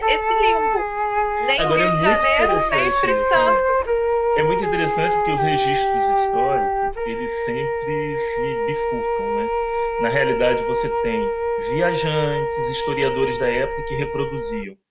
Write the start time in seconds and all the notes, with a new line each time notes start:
0.01 A4
0.77 G#4
1.57 D#5
2.70 C#5
3.07 C5
3.86 A#4
4.62 G#4
5.38 G4
6.95 A#4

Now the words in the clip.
esse limbo. Nem Agora, o é Rio é de Janeiro, nem o Espírito isso, né? Santo. Né? É muito interessante porque os registros históricos, eles sempre se bifurcam, né? Na realidade, você tem viajantes, historiadores da época que reproduziam.